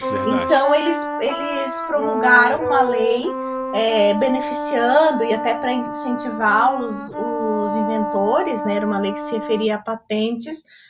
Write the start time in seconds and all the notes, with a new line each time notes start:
0.01 C4
0.60 D4
1.29 E4
1.94 A3
2.58 B3
3.24 C4
3.87 D4
6.47 C#4
7.11 D4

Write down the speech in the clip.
Verdade. Então eles, eles promulgaram uma lei é, beneficiando e até para incentivar os, os inventores, né? Era uma lei que se referia a patentes